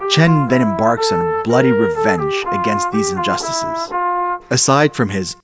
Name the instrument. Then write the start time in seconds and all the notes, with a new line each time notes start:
trombone
0.00 G4
0.26 F4
0.48 E4
0.96 A4
1.49 A#4
1.95 A4
2.18 G4
2.45 F4
2.92 G4
3.16 F4
3.41 E4
3.91 F4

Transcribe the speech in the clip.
Chen then embarks on a bloody revenge against these injustices. Aside from his